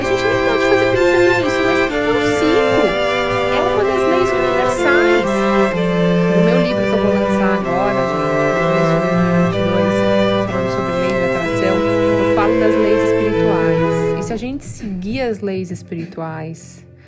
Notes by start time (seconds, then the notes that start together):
0.00 E4 G4 C5 G5
0.94 F4 A5
1.42 E4 G4 G5
1.88 D4 A4 D5 F5
2.39 C4
2.85 B3 G4
3.80 C4 C5 E5
4.29 B3
4.76 A3 F4 F5
5.22 G3 G4 E5
5.72 F3 A4 D5
6.67 G3 G4 B4
7.60 C3 C5 E5
8.07 D3
8.58 E3
9.03 F3
9.51 G3 B4 D5
10.47 C3 C5 E5
11.41 G#3 E4 B4
12.37 A3 C5
12.85 A4
13.31 E3 B4
13.82 G#4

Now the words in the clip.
A gente nem pode fazer pensando nisso, mas é um ciclo. É uma das leis universais. No meu livro que eu vou lançar agora, gente, no começo de 2022, falando sobre lei de atração, eu falo das leis espirituais. E se a gente seguir as leis espirituais,